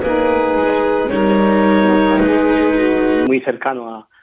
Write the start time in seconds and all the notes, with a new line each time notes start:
0.00 A#3 D#4 G#4 B4
0.56 G#3
1.09 G3 D#4 A#4 C#5
2.18 G#3 G#4 B4
2.73 F#4